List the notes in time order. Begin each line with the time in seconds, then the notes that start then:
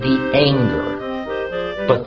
0.00 C4 D#4 G4 C5
0.48 B3 D4 D5
0.97 C4 D#5
1.04 C4
1.24 D#3 G4 C5
1.49 F3 G#4 D5
1.75 G3 G4 B4
1.86 F4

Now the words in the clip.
the anger, but